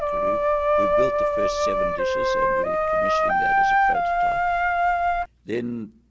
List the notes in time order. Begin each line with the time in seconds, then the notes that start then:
0.00 D5
1.98 C5
2.63 D#5
3.29 G5
3.94 F5